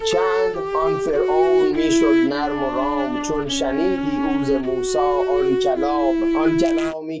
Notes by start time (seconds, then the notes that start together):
0.00 A4
0.53 G4
1.14 F#4
1.75 E4
2.29 D4
3.48 C#4
4.63 F#4
5.76 E4